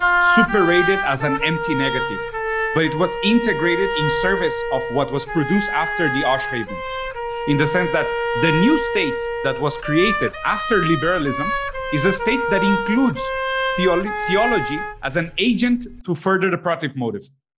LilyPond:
\new Staff \with { instrumentName = "oboe" } { \time 4/4 \tempo 4 = 128 f'4 g'4. a'8 ais'4~ | ais'4 a'4 ais'2~ | ais'2.~ ais'16 gis'8.~ | gis'2~ gis'16 c''4 ais'8.~ |
ais'1~ | ais'4 d''4 dis''2 | cis''4 c''4 ais'2 | c''2 gis'2 | }